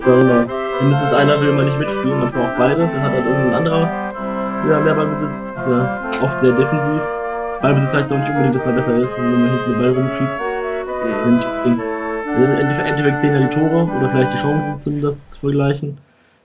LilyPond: <<
  \new Staff \with { instrumentName = "flute" } { \time 4/4 \tempo 4 = 130 c''8 d''8 e''4 f''8 e''8 d''4~ | d''4 e''2 d''4~ | d''8 c''2.~ c''8~ | c''2 d''2~ |
d''8 dis''4 f''4 dis''4.~ | dis''4. e''4 fis''8 e''8 dis''8~ | dis''8 e''4 cis''4 fis''4.~ | fis''2 g''2 | }
  \new Staff \with { instrumentName = "oboe" } { \time 4/4 g'4 c''2. | b'8 a'8 g'4 a'2 | g'4 e'2. | f'1~ |
f'8 g'4 gis'4 g'4 c''8~ | c''4. cis''2 b'8~ | b'4. a'2~ a'8~ | a'2 b'2 | }
  \new Staff \with { instrumentName = "clarinet" } { \time 4/4 e'8 f'8 g'4 a'2 | g'8 f'8 e'8 d'8 c'2 | b4 g2. | a8 ais8 c'8 a8 ais2~ |
ais4 dis'4 d'8 dis'4 gis'8~ | gis'2~ gis'8 fis'4.~ | fis'8 e'2 d'4.~ | d'1 | }
  \new Staff \with { instrumentName = "bassoon" } { \time 4/4 c4 c'8 b8 a8 g8 f4 | g4 c'8 b8 a8 g8 f4 | g4 c2. | f8 g8 a8 f8 ais2~ |
ais8 g8 c'8 gis8 ais8 dis4 gis8~ | gis4. cis'4 ais4 b8 | a8 gis4 a4 d'4.~ | d'4 d4 g2 | }
>>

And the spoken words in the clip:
Das Ja, genau. Mindestens einer will mal nicht mitspielen, manchmal auch beide. Dann hat halt irgendein anderer der mehr Ballbesitz. Ist ja oft sehr defensiv. Ballbesitz heißt auch nicht unbedingt, dass man besser ist, nur wenn man hinten den Ball rumschiebt. Das ist ja Mhm. nicht unbedingt. Im Endeffekt im Endeffekt zählen ja die Tore oder vielleicht die Chancen, zum das zu vergleichen.